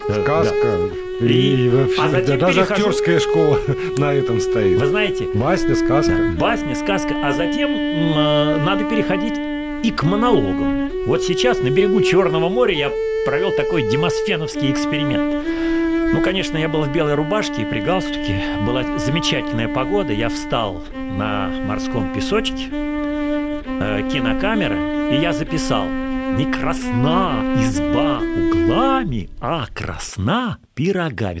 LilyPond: \new Staff \with { instrumentName = "viola" } { \time 4/4 \tempo 4 = 66 gis'4 fis'2 gis'4 | fis'2 e'4 d'4~ | d'2. cis'4 | fis'2 a'2 |
d'4 e'4 d'2~ | d'2. c'4~ | c'4 d'4 c'4 d'4 | c'4. b8 c'8 d'8 e'4 | }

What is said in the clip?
Э, сказка. Да. И, и а затем даже перехожу... актерская школа на этом стоит. Вы знаете. Басня, сказка. Да, басня, сказка. А затем э, надо переходить и к монологам. Вот сейчас на берегу Черного моря я провел такой демосфеновский эксперимент. Ну, конечно, я был в белой рубашке и при галстуке. Была замечательная погода. Я встал на морском песочке, э, кинокамера, и я записал не красна изба углами, а красна пирогами.